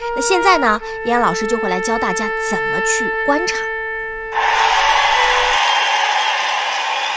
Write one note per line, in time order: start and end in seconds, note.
0.00 0.79 A#4
0.80 4.74 A4
4.74 5.13 C#5
5.14 5.54 B4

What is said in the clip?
那现在呢，嫣儿老师就会来教大家怎么去观察。